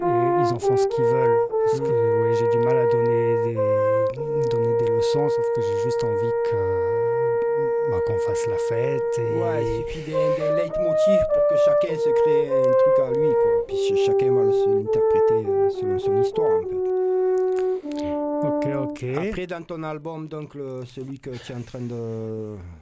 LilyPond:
\new Staff \with { instrumentName = "horn" } { \time 4/4 \tempo 4 = 101 f'4 g'8 ais'4 a'8 ais'4~ | ais'2 c''4 ais'4~ | ais'1~ | ais'1~ |
ais'4 c''8 d''8 dis''4 d''4 | ais'4 c''4 ais'4 g'4~ | g'4 a'4 g'8 fis'8 g'8 a'8 | fis'2 d'2 | }